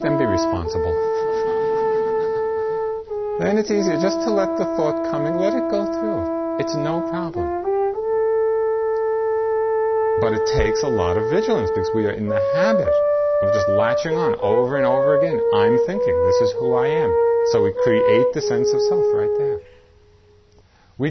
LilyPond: \new Staff \with { instrumentName = "horn" } { \time 4/4 \tempo 4 = 98 e'4 a'2.~ | a'4 gis'4 e'2~ | e'1 | f'8 g'8 a'2.~ |
a'1 | cis''4 d''2 ais'8 b'8 | cis''4 ais'4 b'4 ais'4~ | ais'4 b'4 gis'2 | }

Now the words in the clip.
them be responsible. then it's easier just to let the thought come coming, let it go through. It's no problem. But it takes a lot of vigilance because we are in the habit of just latching on over and over again. I'm thinking, this is who I am. So we create the sense of self right there. We